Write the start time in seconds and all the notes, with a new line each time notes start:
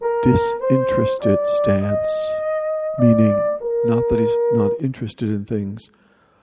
0.01 A#4
0.59 C5
1.20 D5
1.80 D#5
2.98 D5
3.60 A#4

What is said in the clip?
disinterested stance, meaning not that he's not interested in things,